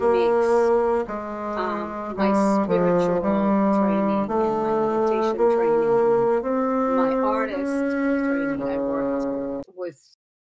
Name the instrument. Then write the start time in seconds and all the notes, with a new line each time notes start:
bassoon
0.00 A#3
1.07 G#3
2.16 G3
2.67 F3
3.21 G3
4.27 A3
5.37 A#3
6.41 C4
7.50 C#4
8.57 C#3